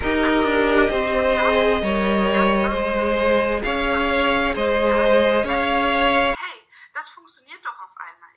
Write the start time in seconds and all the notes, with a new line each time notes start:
0.00 D#4 G4 A#4 D#5
0.44 D4
0.90 C4 C5
1.38 G#4
1.82 G3 A#4 C#5
2.69 G#3 G#4 C5
3.62 C#4 C#5 F5
4.55 G#3 C5 D#5
5.43 C#4 C#5 F5